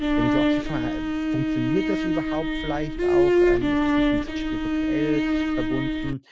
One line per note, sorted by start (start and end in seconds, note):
0.00 0.62 D4
0.65 2.98 D#4
2.98 3.61 F4
3.61 4.24 D4
4.27 6.13 D#4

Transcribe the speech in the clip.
denken sie, okay, funktioniert das überhaupt vielleicht auch? Ähm, ist das nicht so ein bisschen spirituell verbunden?